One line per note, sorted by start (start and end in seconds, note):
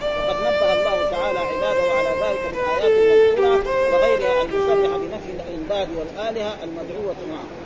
0.00 1.12 D5
1.12 2.52 C5
2.53 2.80 B4
2.80 3.36 A4
3.36 3.64 G4
3.65 4.20 C5
4.20 4.48 B4
4.50 5.06 G4